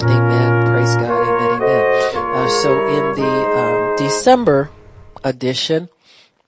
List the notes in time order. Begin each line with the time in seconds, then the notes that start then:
0.00 A#2 C#4 F4 A#4
1.06 A#3 F4 A#4 C#5
1.58 A3 F#4 C5 D#5
2.11 A#3 F4 A#4 C#5
2.41 G#3
2.63 G3 E4
3.17 G#3 D#4 G#4 C5